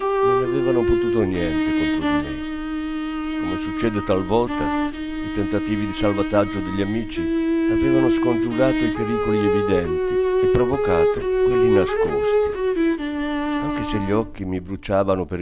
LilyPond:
\new Staff \with { instrumentName = "viola" } { \time 4/4 \tempo 4 = 134 g'4 f'2 dis'4~ | dis'8 d'8 dis'2.~ | dis'2 d'4 dis'4~ | dis'1 |
e'2. dis'4 | gis'2 fis'2 | gis'4 fis'4. gis'16 a'16 gis'4 | fis'8 e'8 d'2. | }